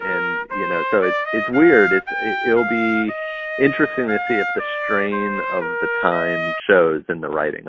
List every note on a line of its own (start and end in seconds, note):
0.00 0.48 A#4
0.50 1.01 C5
1.01 1.25 D5
1.25 1.51 D#5
1.53 2.04 F5
2.05 2.56 G5
2.56 3.06 F5
3.07 4.07 D#5
4.07 4.58 F5
4.58 5.08 D5
5.11 5.60 C5
5.60 6.11 A#4
6.11 6.60 D#5